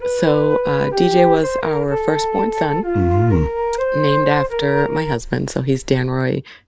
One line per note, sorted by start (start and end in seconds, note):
0.00 0.91 B4
0.91 1.39 G4
1.42 1.61 C5
1.61 1.85 A#4
1.89 2.83 A4
2.83 3.30 F4
3.30 3.77 A#4
3.77 4.49 C5
4.49 5.21 A#4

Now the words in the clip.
So, uh, DJ was our firstborn son, hmm named after my husband. So he's Danroy